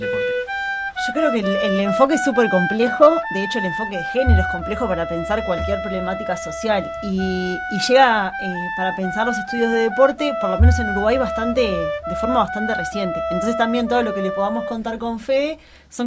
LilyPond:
\new Staff \with { instrumentName = "clarinet" } { \time 4/4 \tempo 4 = 130 b'4 g''4 fis''8 e''8 d''4 | e''8 fis''8 g''4 fis''8 e''8 a''4~ | a''8 g''8 fis''4 e''2~ | e''2.~ e''8 fis''8~ |
fis''2 g''8 a''4 fis''8~ | fis''8 g''4 fis''8 e''4 fis''4 | e''4 d''4 e''4 fis''4 | e''2 d''2 | }